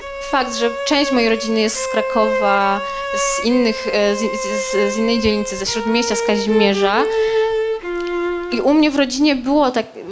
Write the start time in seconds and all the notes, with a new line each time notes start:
0.00 C#5
1.74 C5
2.60 C#5
3.47 C5
5.66 A#4
6.47 A4
6.72 G4
6.92 A4
7.82 F4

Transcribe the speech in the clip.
fakt, że część mojej rodziny jest z Krakowa, z, innych, e, z, z, z innej dzielnicy, ze Śródmieścia, z Kazimierza, i u mnie w rodzinie było tak,